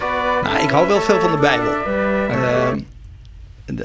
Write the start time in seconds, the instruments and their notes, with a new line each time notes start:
0.00 cello B3, trombone F#4, flute B4, trumpet D5
0.43 cello C#4, trombone E4, flute A4, trumpet E5
0.68 flute B4
0.93 cello A3, trombone A4, flute C#5
1.37 cello D4, flute D5, trumpet F#5
1.62 trumpet E5
1.84 cello G3, trombone B4
2.29 cello A3, trombone A4, flute C#5
2.53 trombone G4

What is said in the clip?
Nou, ik hou wel veel van de Bijbel. Ehm,